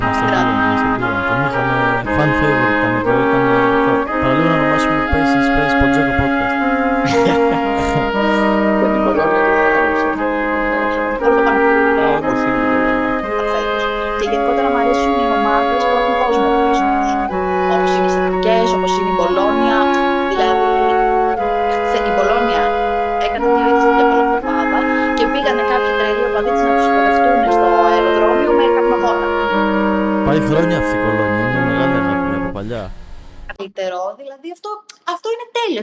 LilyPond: <<
  \new Staff \with { instrumentName = "flute" } { \time 4/4 \tempo 4 = 59 gis'4. ais'8 c''4 cis''4 | dis''4 f''2. | dis''4 cis''4 c''4 ais'8 gis'8 | dis''2 f''2 |
fis''4 gis''4 ais''4 gis''4 | fis''4 f''2 fis''4 | gis''2 f''4. dis''8 | cis''2 c''4 cis''4 | }
  \new Staff \with { instrumentName = "oboe" } { \time 4/4 dis'4 f'8 g'8 gis'4 g'4 | gis'2. ais'4~ | ais'4 g'4 gis'4 g'4 | gis'4 c''4 cis''2~ |
cis''4 b'4 cis''2~ | cis''4 b'2 ais'4 | gis'4 c''4 cis''4 c''4 | ais'2 gis'2 | }
  \new Staff \with { instrumentName = "clarinet" } { \time 4/4 c'4 cis'4 dis'4 cis'4 | dis'4 cis'2. | dis'2. cis'4 | dis'4 gis'2. |
cis'4 fis'2 f'4 | fis'4 gis'2 cis'4 | dis'4 gis'2 f'4~ | f'4 dis'2 cis'4 | }
  \new Staff \with { instrumentName = "bassoon" } { \time 4/4 gis4 cis4 gis4 ais4 | c'4 cis'4. c'8 ais8 gis8 | g4 dis4 gis4 ais4 | c'4 gis4 cis'4. b8 |
ais8 gis8 fis2 cis'4 | a4 gis2 ais4 | c'4 gis4 cis'4 a4 | ais8 gis8 g4 gis4 f4 | }
>>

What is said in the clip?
μας τον Κράτη. πήραν, μας τον πήραν. Τον είχαμε fan favorite, ήταν εδώ, ήταν, ε, θα παραλίγο να ονομάσουμε Pace and Space Pojeko Podcast. Για την Πολώνια τι άποψη έχετε, επειδή δεν την αναφέραμε καθόλου. Πολώνια. Α, Ε, όντως είναι και η Πολώνια. φέτος. Και γενικότερα μου αρέσουν οι ομάδες που έχουν κόσμο από πίσω τους. Όπως είναι οι Σερβικές, όπως είναι η Μπολόνια. Δηλαδή, χθε- η Μπολόνια έκανε δύο ήττες τη διαβολοβδομάδα και πήγανε κάποιοι τρελοί οπαδοί της να τους υποδεχτούν στο αεροδρόμιο με καπνογόνα. Πάει χρόνια αυτή η κολόνια. Είναι μεγάλη αγάπη από παλιά. Καλύτερο, δηλαδή αυτό, αυτό είναι τέλειο.